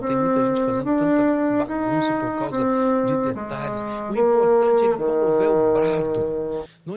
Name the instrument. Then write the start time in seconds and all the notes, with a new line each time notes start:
bassoon
0.00 C4
0.84 D4
1.67 D#4
2.50 C4
3.34 G#3
4.14 A#3
4.97 D#3